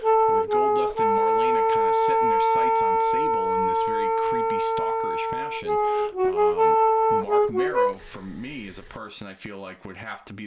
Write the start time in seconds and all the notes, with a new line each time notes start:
0.00 A4
0.45 G#4
0.94 A4
5.63 G#4
6.11 F#4
6.32 G#4
6.54 A4
7.26 G#4
7.50 F#4
7.72 B4